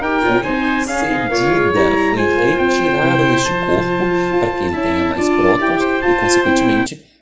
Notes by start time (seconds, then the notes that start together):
0.00 D#4 G4 A#4 G5
0.22 C#4 F4
0.43 C4 D#4 C5 G#5
0.86 C#4 G#4 F5
1.09 C4 D#4
1.28 A#3 F4 C#5
1.51 G#3
1.74 G3 E4 A#5
2.15 G#3 F4 C5 G#5
2.36 A#3
2.58 C4 G5
3.01 C3 E4
3.44 F3 F4 A5
4.31 F4
4.72 C#4 E4 E5
5.16 D4 F4 D5
5.58 E4 G4 G5
5.79 C5
6.01 F4 A5
6.44 C4 E4 G5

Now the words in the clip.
foi cedida, foi retirada deste corpo para que ele tenha mais prótons e, consequentemente,